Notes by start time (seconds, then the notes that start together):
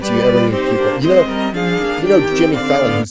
0.00 G3 G4 B4 D5
0.27 F4
0.50 C4 D#4 G4 C5
0.75 A#3 D4
1.02 G#3 C4 C5 D#5
1.28 G3 A#4
1.52 F3 D4 G#4 F5
1.79 A#3
2.02 D#3 G4 G5
2.28 C4
2.52 D3 D5 F5
2.78 B3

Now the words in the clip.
do you ever need people? You know, you know Jimmy Fallon, who's